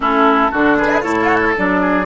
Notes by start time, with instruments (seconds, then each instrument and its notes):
0.00 bassoon A3, clarinet C#4, oboe E4, flute A4
0.51 bassoon D3, clarinet D4, oboe F#4
0.77 oboe G#4, flute B4
1.02 bassoon A2, clarinet E4, oboe A4, flute C#5
1.56 bassoon F#3, clarinet D4, flute D5
1.81 oboe G#4